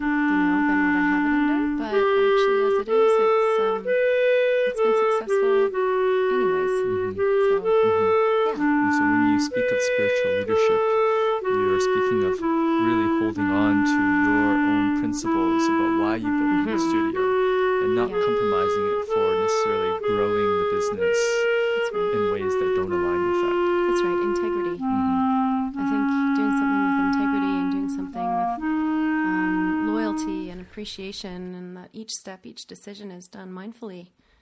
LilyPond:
\new Staff \with { instrumentName = "clarinet" } { \time 4/4 \tempo 4 = 63 d'2 g'4 a'4 | b'4 a'8 g'8 fis'4. g'8 | a'4 d'4 b'4 a'4 | fis'4 e'4 d'2 |
e'4 d'8 e'8 fis'4 gis'4 | a'4 gis'4 ais'4 gis'8 fis'8 | f'2 c'4 cis'4~ | cis'4. ais8 dis'2 | }